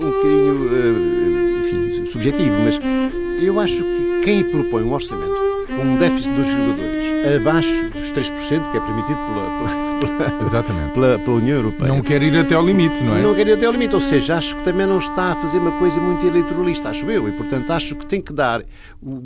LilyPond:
\new Staff \with { instrumentName = "viola" } { \time 4/4 \tempo 4 = 106 g'4 f'2~ f'8. dis'16 | d'4 c'8 f'2~ f'8~ | f'4 g'4 c'4 cis'4 | dis'4 e'4 d'2~ |
d'1~ | d'4~ d'16 cis'4 d'4.~ d'16~ | d'16 cis'4 d'2~ d'8.~ | d'1 | }